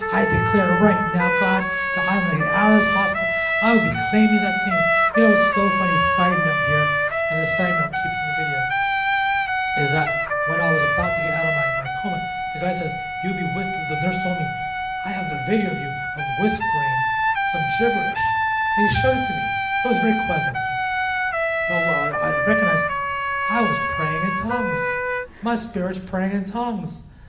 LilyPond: \new Staff \with { instrumentName = "trumpet" } { \time 4/4 \tempo 4 = 76 a'4. b'8 cis''4 d''4 | e''4 fis''4 e''8 d''8 cis''4 | d''4 e''4 fis''4 g''4 | fis''8. e''16 d''4 e''4 fis''4~ |
fis''1~ | fis''8 g''8 a''4 g''4 a''4 | g''2 fis''4 e''4 | d''4 cis''2 b'4 | }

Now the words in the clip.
I declare right now, God, that I'm going to get out of this hospital. I will be claiming that things. You know, it's so funny. Side note here, and the side note, keep it in the video, is that when I was about to get out of my, my coma, the guy says, You'll be with the nurse told me, I have a video of you of whispering some gibberish. And he showed it to me. It was very quiet. But uh, I recognized I was praying in tongues. My spirit's praying in tongues.